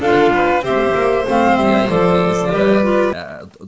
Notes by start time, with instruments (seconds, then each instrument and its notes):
0.00 double bass D4, clarinet F4, violin A4, flute F5
0.32 violin B4
0.61 double bass C4, clarinet G4, violin C5, flute E5
0.94 double bass A#3
1.26 double bass A3, clarinet C4, flute F5
1.56 double bass G3, flute E5
1.88 double bass F3, clarinet A4, flute D5
2.49 double bass G3, clarinet G4, violin B4
2.82 clarinet F4